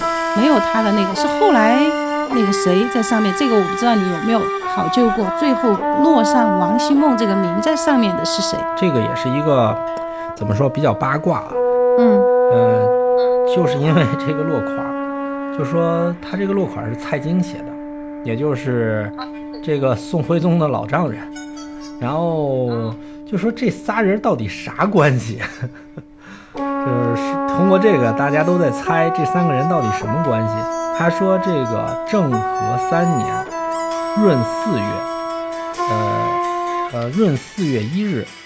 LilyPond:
\new Staff \with { instrumentName = "trombone" } { \time 4/4 \tempo 4 = 52 e'4 d'4 g'2 | fis'8 e'8 d'4 e'2~ | e'4 dis'4 b2 | cis'2 d'2~ |
d'1~ | d'2. cis'4~ | cis'4 fis'4 e'2 | fis'4 e'2 f'4 | }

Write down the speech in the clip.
没有他的那个，是后来那个谁在上面，这个我不知道你有没有考究过，最后落上王希孟这个名在上面的是谁？这个也是一个怎么说比较八卦啊。嗯嗯，就是因为这个落款儿，就说他这个落款儿是蔡京写的，也就是这个宋徽宗的老丈人，然后就说这仨人到底啥关系？就是通过这个，大家都在猜这三个人到底什么关系。他说这个政和三年闰四月，呃呃闰四月一日，